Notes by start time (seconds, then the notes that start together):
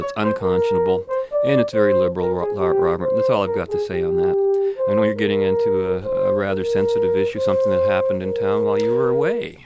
0.00 C#5
0.22 C5
0.41 A#4
1.07 C5
1.31 D5
1.72 C5
2.19 A#4
2.39 G#4
2.57 G4
3.01 C5
3.45 A#4
3.68 G#4
3.89 G4
4.76 C5
5.15 A#4
6.02 C5
6.48 A#4
7.34 C5
8.22 A#4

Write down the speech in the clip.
it's unconscionable, and it's very liberal, Robert. That's all I've got to say on that. I know you're getting into a, a, rather sensitive issue, something that happened in town while you were away.